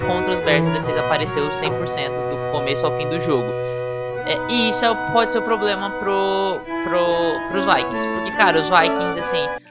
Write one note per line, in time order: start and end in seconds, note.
0.00 0.41 B3
0.00 0.41 D#4
0.00 0.40 F#4
0.00 0.62 B4
0.41 0.83 E3
0.41 0.82 E4
0.41 0.62 G#4
0.63 0.84 A#4
0.63 0.82 C#5
0.82 1.23 B2
0.82 4.18 F#4
0.82 1.25 B4
0.82 1.24 D#5
1.23 1.65 F#3
1.23 1.67 A#4
1.23 1.66 C#5
1.67 4.16 B2
1.67 7.50 B4
1.67 4.14 D#5
4.14 6.65 B3
4.14 6.64 D#4
4.14 6.64 F#5
6.64 8.31 E4
6.64 7.06 E4
6.64 7.92 G#5
7.09 7.50 D#4
7.50 7.71 C#4
7.50 8.34 C#5
7.73 7.91 B3
7.91 8.32 A3
7.91 8.74 A5
8.34 8.75 D4
8.34 8.76 F#4
8.34 9.58 D5
8.74 9.17 C#4
8.74 9.15 A4
8.74 8.94 E5
8.94 9.15 F#5
9.15 9.58 B3
9.15 9.57 B4
9.15 9.58 G#5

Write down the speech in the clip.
Contra os Bears, a defesa apareceu 100% do começo ao fim do jogo. É, e isso é, pode ser o um problema pro, pro, pros Vikings. Porque, cara, os Vikings, assim,